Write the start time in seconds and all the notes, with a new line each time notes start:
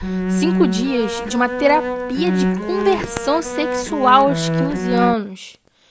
0.01 F#3
0.84 A#3
1.29 B3
2.16 F#3
2.57 G#3
3.02 A#3
3.42 B3
3.88 G#3
4.27 E3
4.73 F#3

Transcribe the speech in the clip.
cinco dias de uma terapia de conversão sexual aos 15 anos.